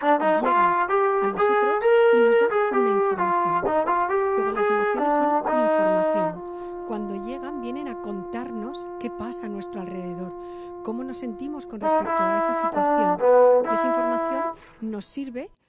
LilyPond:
\new Staff \with { instrumentName = "trombone" } { \time 4/4 \tempo 4 = 132 d'8 dis'8 f'4 g'4 gis'4 | ais'4. gis'8 g'4 f'4 | dis'8 f'8 g'4 gis'4 d'4 | dis'2 f'2~ |
f'1~ | f'1~ | f'2 dis'8 e'4. | d'4 b4 e'2 | }